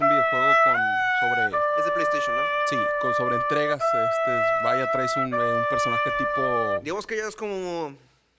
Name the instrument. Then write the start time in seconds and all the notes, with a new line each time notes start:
trumpet
0.00 E5
0.74 F#5
1.52 D5
3.79 E5
5.31 D5